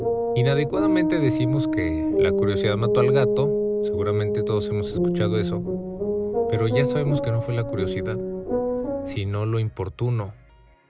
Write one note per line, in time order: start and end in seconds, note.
0.00 0.71 A#3
0.74 2.11 D#4
2.11 2.79 G3
2.79 4.90 G#3
4.94 5.65 F3
5.65 5.99 F#3
5.99 6.33 G#3
6.33 6.68 A#3
6.70 7.05 B3
7.08 7.75 C#4
7.75 8.46 F#3
8.49 8.84 B3
8.84 9.16 C#4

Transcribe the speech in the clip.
Inadecuadamente decimos que la curiosidad mató al gato, seguramente todos hemos escuchado eso, pero ya sabemos que no fue la curiosidad, sino lo importuno